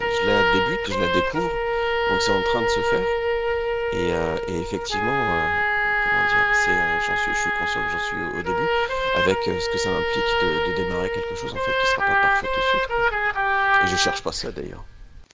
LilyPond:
\new Staff \with { instrumentName = "oboe" } { \time 4/4 \tempo 4 = 135 ais'2 c''4 ais'4~ | ais'1~ | ais'2. gis'4~ | gis'1~ |
gis'2. ais'4 | c''4 ais'2.~ | ais'2 c''4 g'4 | c''4 ais'8 gis'8 g'2 | }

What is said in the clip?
je la débute, je la découvre. Donc, c'est en train de se faire. Et, euh, et effectivement, euh, comment dire, c'est, euh, suis, je suis conscient que j'en suis au, début, avec ce que ça implique de, démarrer quelque chose en fait qui sera pas parfait tout de suite, quoi. Et je cherche pas ça d'ailleurs.